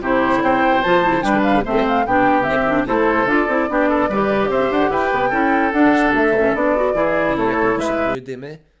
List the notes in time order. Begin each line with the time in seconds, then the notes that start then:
0.00 C3 E4 G4 C5
0.42 C4 C5 G5
0.83 F3 F4 A5
1.03 E4
1.21 G3 D4 B4 G5
1.43 F5
1.64 A3 C4 C5 E5
1.87 F5
2.06 B3 D4 G4 G5
2.42 C4 E5
2.67 D4
2.85 A3 E4 A4 C5
3.26 D4 F4 D5
3.47 C4 E4
3.68 B3 D4 G4
3.89 A4
4.08 G3 G4 B4
4.49 C4 C5 E5
4.70 D4 F#5
4.89 E4 B4 G5
5.12 B3
5.29 C#4 E4 A4
5.72 D4 F#5
6.12 A3 E5
6.35 C#4
6.54 B3 D4 D5
6.76 F#4
6.94 E3 E4 G#4
7.36 A3 A4 C#5
7.76 G#3 B4 E5